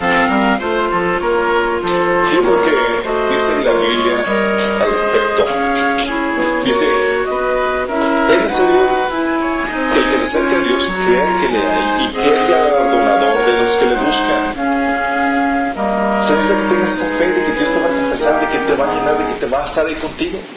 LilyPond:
<<
  \new Staff \with { instrumentName = "flute" } { \time 4/4 \tempo 4 = 99 f''4 c''4 cis''4 c''4 | cis''4 dis''4 cis''4 dis''4~ | dis''4 f''4 cis''2 | dis''4 e''4 fis''4 gis''4~ |
gis''2 ais''4 gis''4 | fis''4 f''4 fis''2 | f''2 dis''4 cis''4 | b'8 ais'8 b'4 ais'4 gis'4 | }
  \new Staff \with { instrumentName = "oboe" } { \time 4/4 a'8 ais'8 c''8 a'8 ais'4 a'4 | ais'4 c''4 cis''2 | c''4 cis''4 gis'4 cis''4 | b'4 ais'4 b'4. cis''8 |
dis''4 cis''2 c''4 | dis''4 cis''2 c''4 | gis'2 ais'2 | gis'2 g'4 dis'4 | }
  \new Staff \with { instrumentName = "clarinet" } { \time 4/4 c'4 f'2.~ | f'4 fis'4 f'4 ais'4 | gis'2 e'4 fis'4~ | fis'4 e'4 fis'4 e'4 |
dis'4 f'4 fis'8 f'8 dis'4 | gis'2 ais'4 dis'4 | cis'2 ais4 dis'4~ | dis'4 e'8 cis'8 ais8 b16 cis'16 b4 | }
  \new Staff \with { instrumentName = "bassoon" } { \time 4/4 f8 g8 a8 f8 ais4 f4 | ais4 a4 ais8 gis8 g4 | gis4 cis'4. b8 ais4 | b4 cis'4 dis'4 e'4 |
c'4 cis'4 fis4 gis4 | c'4 cis'4 ais4 gis4 | cis'2 g2 | gis4 cis4 dis4 gis,4 | }
>>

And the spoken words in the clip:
Fíjate lo que dice la Biblia al respecto. Dice, es necesario que el que se acerca a Dios crea que le hay y que es galardonador de los que le buscan. Se necesita que tengas esa fe de que Dios te va a recompensar, de que te va a llenar, de que te va a estar ahí contigo.